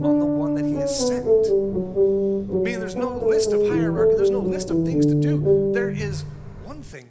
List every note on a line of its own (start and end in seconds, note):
0.00 0.74 D4
0.74 0.98 C#4
0.98 1.23 B3
1.25 1.47 A3
1.47 1.72 G3
1.73 1.94 F#3
1.94 2.43 G3
2.51 2.95 F#3
2.95 3.20 B3
3.20 3.44 A3
3.44 3.69 G#3
3.70 3.95 E3
3.96 4.17 A3
4.17 4.42 G3
4.43 4.67 F#3
4.69 4.91 E3
4.91 5.40 D3
5.44 5.93 G3